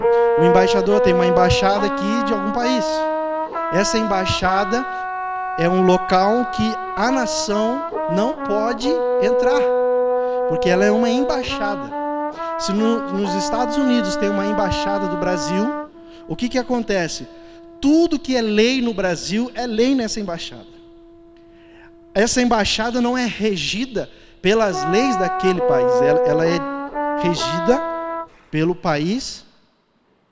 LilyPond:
\new Staff \with { instrumentName = "trombone" } { \time 4/4 \tempo 4 = 68 ais4 b4 cis'4 dis'4 | e'4 fis'2. | dis'8 e'8 dis'8 cis'8 b2~ | b4 cis'8 d'8 e'8 cis'8 d'4~ |
d'2 e'2~ | e'1~ | e'1 | fis'4 b4 cis'8 d'8 e'4 | }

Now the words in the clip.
O embaixador tem uma embaixada aqui de algum país. Essa embaixada é um local que a nação não pode entrar, porque ela é uma embaixada. Se no, nos Estados Unidos tem uma embaixada do Brasil, o que, que acontece? Tudo que é lei no Brasil é lei nessa embaixada. Essa embaixada não é regida pelas leis daquele país, ela, ela é regida pelo país